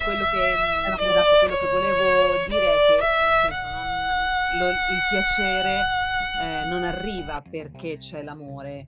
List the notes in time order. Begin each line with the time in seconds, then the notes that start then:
0.00 E5
0.98 D5
1.49 C#5
2.50 D5
3.00 E5
3.50 F#5